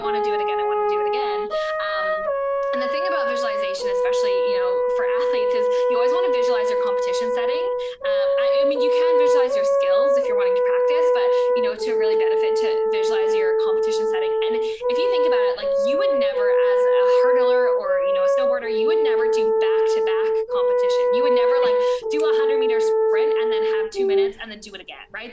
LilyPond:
\new Staff \with { instrumentName = "horn" } { \time 4/4 \tempo 4 = 79 gis'2 dis''4 cis''4~ | cis''4 b'2.~ | b'2~ b'8 cis''4 b'8~ | b'8 cis''4 b'2 a'8~ |
a'2.~ a'8 b'8~ | b'8 cis''4 b'2 cis''8~ | cis''8 a'2~ a'8 b'4~ | b'4 a'2~ a'8 g'8 | }